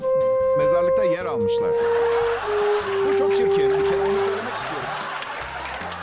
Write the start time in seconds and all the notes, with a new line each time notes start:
0.00 C5
1.21 A#4
2.43 G#4
2.83 G4